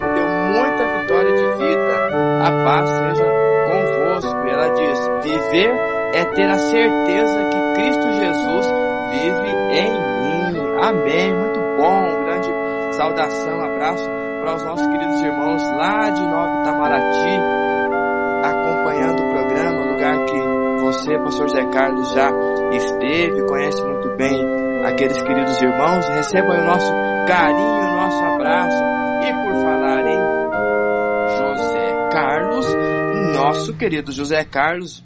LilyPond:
<<
  \new Staff \with { instrumentName = "trumpet" } { \time 4/4 \tempo 4 = 57 d''4. e''8 fis''4 e''4 | d''4 e''4 fis''2~ | fis''4 g''4 e''2~ | e''2 fis''2 |
g''4 f''4 e''2 | d''2. e''4 | f''4 g''4 a''4 g''4~ | g''4 f''4.~ f''16 dis''4~ dis''16 | }
  \new Staff \with { instrumentName = "horn" } { \time 4/4 a'4 b'8 cis''8 d''4 cis''4 | b'4 a'2. | b'2 a'2~ | a'1 |
g'1 | fis'4 g'4 b'4 c''4~ | c''4 b'4 d''2 | g'4 c''4 ais'2 | }
  \new Staff \with { instrumentName = "trombone" } { \time 4/4 fis'4 g'4 a'4. g'8 | fis'4 e'4 d'2~ | d'2 cis'2~ | cis'2 d'2~ |
d'2. c'4 | d'2 g'2 | a'4 d'4 f'4 d'4 | dis'2 d'4 g'4 | }
  \new Staff \with { instrumentName = "tuba" } { \time 4/4 d'4 g4 d4 a4 | b4 cis'4 d'2 | b4 g4 a2~ | a2 d'2 |
b2 c'2~ | c'4 b4 g4 c'8 b8 | a4 g4 d'4 b4 | c'8 ais8 gis4 ais4 dis4 | }
>>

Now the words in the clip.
me deu muita vitória de vida. A paz seja convosco. E ela diz: Viver é ter a certeza que Cristo Jesus vive em mim. Amém. Muito bom. Grande saudação, abraço para os nossos queridos irmãos lá de Nova Itamaraty, acompanhando o programa, lugar que você, pastor Zé Carlos, já esteve, conhece muito bem aqueles queridos irmãos. Recebam o nosso carinho, o nosso abraço. E por falar em José Carlos, nosso querido José Carlos,